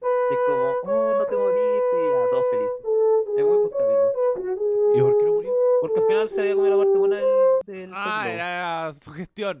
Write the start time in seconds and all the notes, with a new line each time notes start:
0.02 B4
0.85 C#5
1.28 B4
2.84 A4
3.26 G#4
3.71 C#5
4.14 B4
4.36 F#4
4.56 G#4
5.44 B4
5.86 A4
6.31 G4
7.18 C5